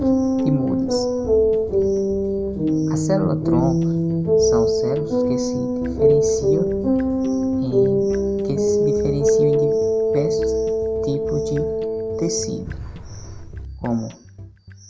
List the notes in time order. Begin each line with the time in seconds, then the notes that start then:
0.00 C4
0.88 B3
1.26 A3
1.70 G3
2.55 D#3
3.42 E3
4.25 A3
5.09 B3
5.98 A3
6.41 G3
6.83 C4
7.71 G3
8.54 G#3
9.19 A3